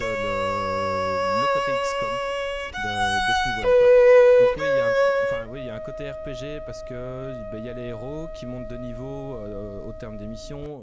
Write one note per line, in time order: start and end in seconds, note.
0.00 2.72 C#5
2.73 3.63 F#5
3.63 4.54 B4
4.58 5.45 C#5
5.45 10.66 D#5